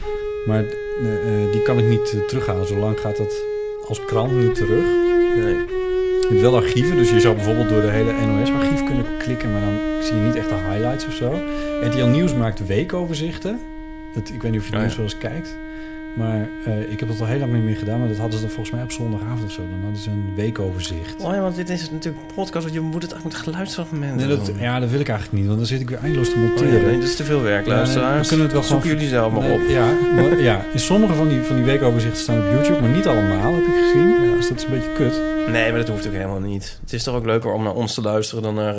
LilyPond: \new Staff \with { instrumentName = "viola" } { \time 4/4 \tempo 4 = 53 gis'2.~ gis'8 g'16 fis'16 | f'4 fis'4 f'8 dis'8 cis'4 | dis'2 d'4 dis'4~ | dis'1~ |
dis'1~ | dis'2. f'4 | dis'2 f'4 dis'4~ | dis'8 d'8 dis'8 f'4 dis'4. | }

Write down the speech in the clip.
Maar eh, eh, die kan ik niet eh, terughalen. Zolang gaat dat als krant niet terug. Nee. Je hebt wel archieven, dus je zou bijvoorbeeld door de hele NOS-archief kunnen klikken, maar dan zie je niet echt de highlights of zo. RTL Nieuws maakt weekoverzichten. Het, ik weet niet of je Oh, nieuws ja. wel eens kijkt. Maar eh, ik heb dat al heel lang niet meer gedaan. Maar dat hadden ze dan volgens mij op zondagavond of zo. Dan hadden ze een weekoverzicht. Oh ja, want dit is natuurlijk een podcast. want Je moet het eigenlijk met geluidsfragmenten Nee, dat, doen. ja, dat wil ik eigenlijk niet. Want dan zit ik weer eindeloos te Oh monteren. ja, nee, dat is te veel werk, Ja, nee, luisteraars. we kunnen het wel Zoeken gewoon- jullie zelf maar op. Ja, maar- ja, in sommige van die, van die weekoverzichten staan op YouTube, maar niet allemaal, heb ik gezien. Ja. Dus dat is een beetje kut. Nee, maar dat hoeft ook helemaal niet. Het is toch ook leuker om naar ons te luisteren dan naar...